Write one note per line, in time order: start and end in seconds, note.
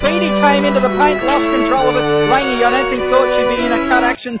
0.00 1.19 G3
0.00 0.87 G4
0.00 1.18 B4
0.00 0.57 D5
0.61 1.76 E5
0.87 1.17 F#4
1.19 1.77 A3
1.19 1.78 E4
1.19 1.79 C#5
1.76 2.36 D3
1.76 2.37 A4
1.76 2.38 D5
1.76 2.95 F#5
2.37 2.97 A#3
2.37 3.56 F#4
2.37 2.97 C#5
2.96 3.57 B3
2.96 3.86 B4
2.96 3.56 D5
3.56 4.15 C#4
3.56 4.15 E4
3.56 4.15 E5
3.87 4.15 A#4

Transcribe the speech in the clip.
Beattie came into the paint, lost control of it. Langy, I don't think, thought she'd be in a cut action